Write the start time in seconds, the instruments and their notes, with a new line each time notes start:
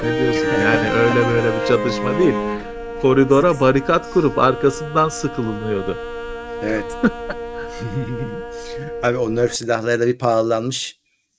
0.00 cello D#4, viola D#4, violin A#4 G5
0.44 cello D4
0.86 cello C4, violin C5
1.31 cello A#3
1.72 cello G#3, violin F5
2.60 cello A#3, viola D4, violin A#4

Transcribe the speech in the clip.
Ne diyorsun? Yani öyle böyle bir çatışma değil. Koridora barikat kurup arkasından sıkılınıyordu. Evet. Abi o nerf silahları da bir pahalanmış.